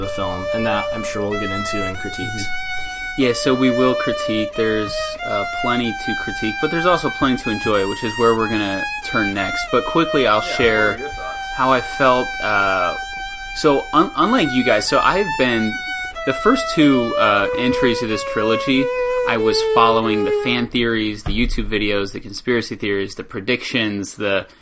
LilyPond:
\new Staff \with { instrumentName = "violin" } { \time 4/4 \tempo 4 = 93 d''2 e''4 fis''4~ | fis''4 d''2 dis''4 | f''4 g''2~ g''8 gis''8 | ais''4 gis''4 g''8 f''8 dis''4 |
f''4 g''2.~ | g''2 fis''4 a''4 | fis''4 e''4 d''4 b'4 | cis''4 b'4 a'4 gis'4 | }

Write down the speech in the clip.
the film, and that I'm sure we'll get into in critiques. Yeah, so we will critique. There's uh, plenty to critique, but there's also plenty to enjoy, which is where we're going to turn next. But quickly, I'll share how I felt. Uh, so, un- unlike you guys, so I've been the first two uh, entries of this trilogy. I was following the fan theories, the YouTube videos, the conspiracy theories, the predictions, the